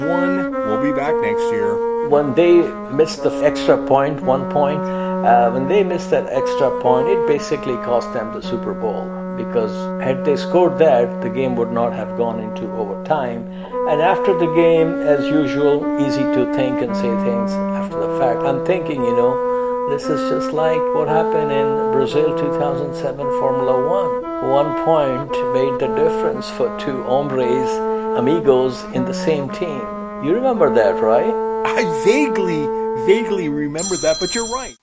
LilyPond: \new Staff \with { instrumentName = "bassoon" } { \time 4/4 \tempo 4 = 57 cis'8 c'8 ais4 gis4 cis4 | fis2 b8 ais8 gis4 | fis1~ | fis4 b4 cis'4 d'4 |
g4 e4 b4 c'8 b8 | a4 e4 b4 e'4 | b8 a8 gis4 a4 gis8 fis8 | gis4 a2. | }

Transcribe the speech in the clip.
won. We'll be back next year. When they missed the extra point, one point, uh, when they missed that extra point, it basically cost them the Super Bowl because had they scored that, the game would not have gone into overtime. And after the game, as usual, easy to think and say things after the fact. I'm thinking, you know, this is just like what happened in Brazil 2007 Formula One. One point made the difference for two hombres, amigos in the same team. You remember that, right? I vaguely, vaguely remember that, but you're right.